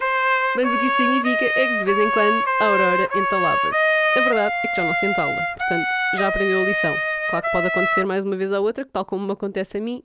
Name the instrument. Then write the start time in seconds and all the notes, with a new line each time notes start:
trumpet
0.00 C5
0.63 C#5
1.23 D#5
1.86 C#5
2.46 C5
3.10 C#5
3.71 D#5
4.32 F5
5.59 F#5
6.17 D#5
7.42 E5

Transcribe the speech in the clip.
Mas o que isto significa é que de vez em quando a Aurora entalava-se. A verdade é que já não se entala, portanto, já aprendeu a lição. Claro que pode acontecer mais uma vez à outra, tal como me acontece a mim,